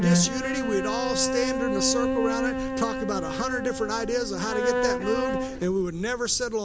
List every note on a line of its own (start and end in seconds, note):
0.00 0.24 F3
0.24 4.48 C4
4.48 5.01 B3
5.02 5.55 C4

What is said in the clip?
disunity, we'd all stand in a circle around it, talk about a hundred different ideas of how to get that moved. And we would never settle